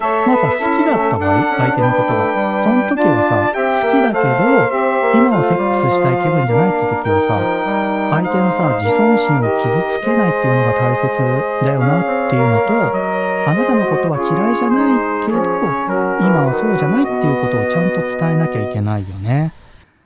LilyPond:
<<
  \new Staff \with { instrumentName = "trumpet" } { \time 4/4 \tempo 4 = 102 e''2 fis''4 g''4~ | g''4 a''4 g''4 f''4 | e''4 f''2. | g''2 f''2 |
dis''1 | f''2 dis''2 | cis''4 c''4 cis''4 ais'4 | b'4 dis''2. | }
  \new Staff \with { instrumentName = "saxophone" } { \time 4/4 cis''8 b'8 a'2 b'4~ | b'4 d''4 e''4 c''4~ | c''2. ais'4~ | ais'2 c''4 ais'4~ |
ais'4 c''2. | cis''2. c''4 | gis'2. fis'4~ | fis'1 | }
  \new Staff \with { instrumentName = "saxophone" } { \time 4/4 a'4 e'8 cis'8 d'2~ | d'4 f'4 g'4 a'4 | g'4 f'2 d'4 | dis'2. d'4 |
g'4 gis'2.~ | gis'4 ais'2 gis'8 fis'8 | f'4 dis'4 cis'2 | fis4 b2. | }
  \new Staff \with { instrumentName = "bassoon" } { \time 4/4 a8 b8 cis'8 a8 d'8 cis'8 b8 a8 | g4 d'4 c'8 ais8 a8 ais8 | c'8 ais8 a8 g8 f4 ais4 | dis8 f8 g4 gis4 ais4 |
dis4 gis2. | cis'8 c'8 ais8 gis8 fis4 gis4 | cis4 gis4 f8 cis8 fis8 e8 | dis8 cis8 b,2. | }
>>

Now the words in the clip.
まずは好きだった場合、相手のことが。その時はさ、好きだけど、今はセックスしたい気分じゃないって時はさ、相手のさ、自尊心を傷つけないっていうのが大切だよなっていうのと、あなたのことは嫌いじゃないけど、今はそうじゃないっていうことをちゃんと伝えなきゃいけないよね。